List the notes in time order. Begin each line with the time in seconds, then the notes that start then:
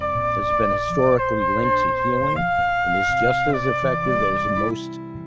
0.00 D5
1.18 C5
2.35 F5
3.52 D5